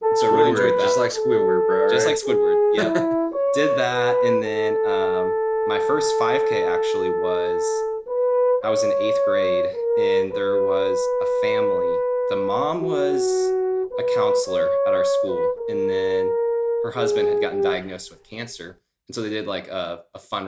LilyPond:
\new Staff \with { instrumentName = "horn" } { \time 4/4 \tempo 4 = 108 a'4 b'4 a'2 | gis'4 e'4 cis''4 b'4 | a'1~ | a'2~ a'8 b'4 cis''8~ |
cis''4. ais'4 b'4.~ | b'2. fis'4~ | fis'4 b'4 cis''4. b'8 | ais'2~ ais'8 gis'4 g'8 | }